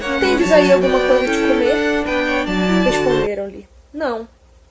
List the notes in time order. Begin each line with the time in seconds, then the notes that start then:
0.00 A#3 C#4 C#5 F#5
0.21 G#3 B4
0.39 F#3 F#4 C#5 A5
0.81 B3 D5 G5
1.24 C#4 E4 A4
1.63 D4 F#5
2.04 B3 B4 G5
2.26 C#5
2.45 F#3 D5 A5
2.67 E4
2.86 D3 F#4
3.08 C5